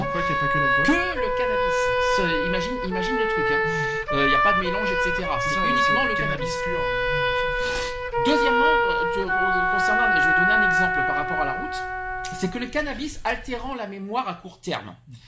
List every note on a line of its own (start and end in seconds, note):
0.00 1.15 C#5
1.15 2.88 B4
2.91 4.06 A4
4.06 4.64 D5
4.64 5.21 B4
5.22 6.38 C#5
6.38 8.11 B4
8.12 9.26 A#4
9.26 12.72 F#4